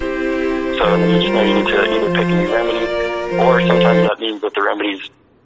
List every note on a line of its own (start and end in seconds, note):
0.00 0.81 C4
0.00 0.82 E4
0.00 0.82 G4
0.00 2.45 C5
0.83 1.24 F3
0.83 3.90 F4
0.83 1.24 A4
1.24 1.64 G3
1.24 1.65 A#4
1.64 2.05 A3
1.64 2.88 C5
2.06 2.46 F3
2.46 3.28 A#3
2.46 3.28 D5
2.88 3.67 A#4
3.30 4.08 F3
3.30 4.08 C5
3.67 4.08 A4
3.90 4.08 D#4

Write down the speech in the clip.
so and then you just know you need to either pick a new remedy, or sometimes that means that the remedy's